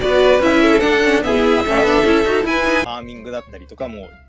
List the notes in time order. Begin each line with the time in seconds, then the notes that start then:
0.00 B3 F#4 B4 D5
0.39 C#4 E4 E5
0.62 A4
0.80 D4 F#5
1.04 C#4
1.22 B3 E4 G#4 E5
1.65 A3 C#4 A4
1.82 B3 D4
2.04 C#4 E4
2.24 D#4 F#4
2.43 E4 G#5
2.49 B4
2.65 D#4